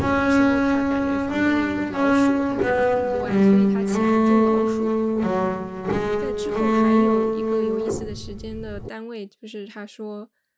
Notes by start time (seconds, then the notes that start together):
0.00 C#4
1.29 D4
1.92 C#4
2.62 B3
3.28 G3
3.94 A3
5.23 F#3
5.91 G#3
6.55 A3